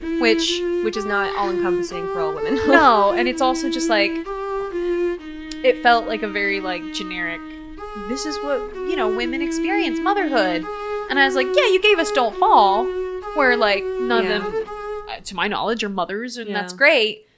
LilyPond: \new Staff \with { instrumentName = "viola" } { \time 4/4 \tempo 4 = 127 e'4 f'4 g'4 f'4 | g'4 a'4 g'8 f'8 e'4~ | e'4 g'4 f'4 dis'4~ | dis'1~ |
dis'8 gis'2 fis'4 e'8~ | e'4. dis'4 gis'4 fis'8~ | fis'4 gis'4 fis'2 | gis'4 fis'4. gis'16 a'16 gis'4 | }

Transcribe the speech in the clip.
which Which is not all encompassing for all women. no and it's also just like it felt like a very like generic this is what you know women experience motherhood and i was like yeah you gave us don't fall where like none Yeah. of them uh, to my knowledge are mothers and that's great